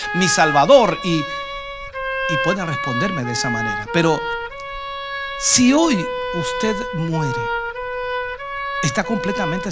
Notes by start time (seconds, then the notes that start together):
0.00 G#4
0.63 C#5
1.93 C5
2.57 C#5
3.22 G#4
3.86 A#4
4.50 C#5
5.82 B4
7.11 A#4
7.74 B4
8.38 C#5
9.03 B4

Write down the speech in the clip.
mi Salvador y, y puede responderme de esa manera. Pero si hoy usted muere, ¿está completamente